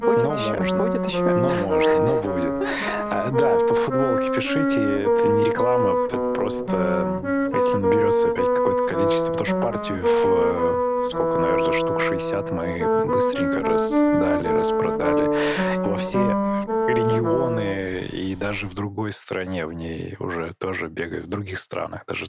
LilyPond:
\new Staff \with { instrumentName = "bassoon" } { \time 4/4 \tempo 4 = 108 ais8 gis8 fis4 f4 dis4 | cis4 gis4 ais4 c'4 | cis'4 ais4 b4 b,4 | fis4 cis'8 b8 ais4 b4 |
e4 fis8 gis8 ais4 b4 | e2. a8 b8 | cis'8 a8 d'4 a4 d4 | fis4 g4 a4 e4 | }